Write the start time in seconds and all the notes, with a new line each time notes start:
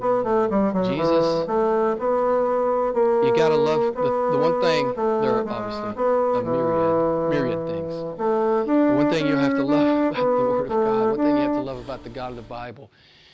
0.00 B3
0.23 A3
0.50 G3
0.73 F#3
0.96 E3
1.47 A3
1.98 B3
2.93 A#3
3.94 B3
4.95 A3
5.44 G#3
5.95 B3
6.43 E3
8.17 A3
8.65 D4
9.18 C#4
9.66 D4
10.14 B3
10.68 A3
11.15 D4